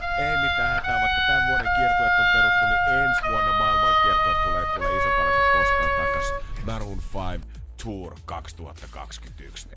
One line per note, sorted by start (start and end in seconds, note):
0.00 0.80 F5
0.83 1.63 F#5
1.64 3.22 F5
3.22 4.80 D#5
4.80 6.40 C#5